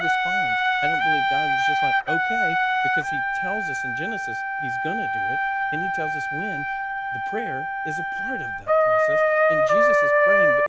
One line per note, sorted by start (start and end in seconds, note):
0.00 0.99 F#5
0.99 2.01 G5
2.06 3.03 F#5
3.03 8.62 G5
8.66 9.68 D#5
9.68 10.66 D5